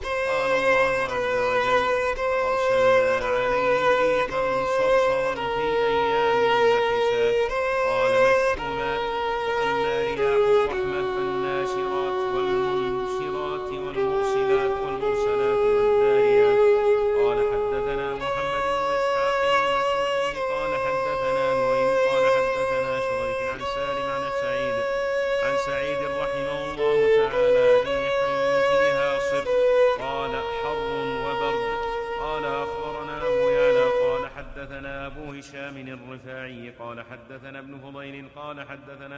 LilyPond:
\new Staff \with { instrumentName = "violin" } { \time 4/4 \tempo 4 = 56 c''4 b'4 c''4 b'4 | c''4 ais'2 c''4 | ais'4. gis'8 fis'2~ | fis'4 g'4 gis'2~ |
gis'4 cis''2 c''4~ | c''2 cis''2~ | cis''4 a'8 b'8 cis''4. b'8 | ais'2. b'4 | }